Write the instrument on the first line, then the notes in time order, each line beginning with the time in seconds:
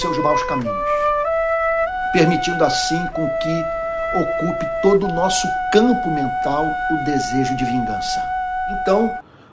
flute
0.00 B4
0.64 D5
1.24 E5
1.86 F#5
3.11 E5
5.01 F#5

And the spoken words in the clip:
seus maus caminhos, permitindo assim com que ocupe todo o nosso campo mental o desejo de vingança. Então,